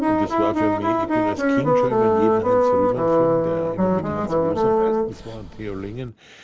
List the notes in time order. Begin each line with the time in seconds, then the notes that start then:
0.00 D#4
0.29 E4
0.54 D#4
0.81 E4
1.08 D#4
1.37 C#4
1.63 B3
1.89 A3
2.42 B3
2.95 E3
3.77 F#3
4.02 G#3
4.27 E3
4.54 A3